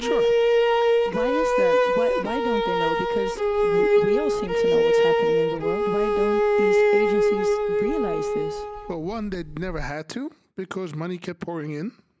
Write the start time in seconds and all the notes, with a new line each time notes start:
0.00 A#4
1.13 B4
2.25 A#4
3.36 G#4
4.47 A#4
5.58 G#4